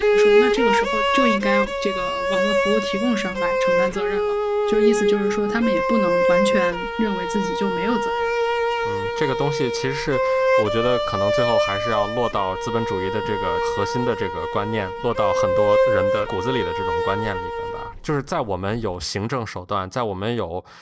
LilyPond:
\new Staff \with { instrumentName = "violin" } { \time 4/4 \tempo 4 = 107 gis'4 ais'8 cis''4 c''8 cis''4~ | cis''2 c''4 gis'4~ | gis'2 c''2 | ais'1~ |
ais'2 c''4 d''4~ | d''2 ais'2~ | ais'2. c''4~ | c''4 ais'2. | }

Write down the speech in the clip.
说，那这个时候就应该这个网络服务提供商来承担责任了。就是意思就是说，他们也不能完全认为自己就没有责任。嗯，这个东西其实是我觉得可能最后还是要落到资本主义的这个核心的这个观念，落到很多人的骨子里的这种观念里边吧。就是在我们有行政手段，在我们有